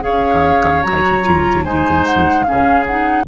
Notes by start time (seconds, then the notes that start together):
0.00 G#4 C#5 F5
0.07 C#4
0.82 F#3 F#4 A#5
1.22 F4
1.64 G#3 D#4 C5 G#5
2.06 F#5
2.43 C#3 C#4 G#4 F5
2.86 D#4 F#5